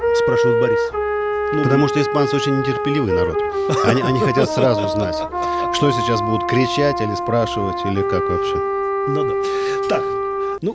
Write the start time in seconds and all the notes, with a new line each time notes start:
0.00 A#4
0.92 G#4
3.07 A#4
3.31 G#4
3.52 G4
3.99 F4
4.44 D#4
5.31 F4
7.95 G4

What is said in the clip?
спрашивает Борис. Ну, Потому что испанцы очень нетерпеливый народ. Они, они хотят сразу знать, что сейчас будут кричать или спрашивать, или как вообще. Ну да. Так, ну,